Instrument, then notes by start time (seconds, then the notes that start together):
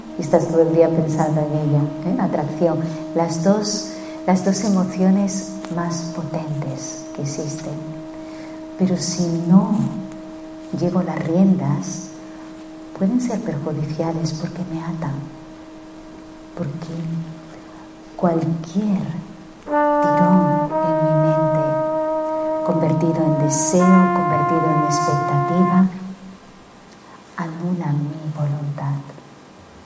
trombone
0.00 D#4
19.66 D4
20.69 D#4
23.78 F4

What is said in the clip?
y estás todo el día pensando en ella. ¿eh? Atracción. Las dos, las dos emociones más potentes que existen. Pero si no llevo las riendas, pueden ser perjudiciales porque me atan. Porque cualquier tirón en mi mente, convertido en deseo, convertido en expectativa, anula mi voluntad.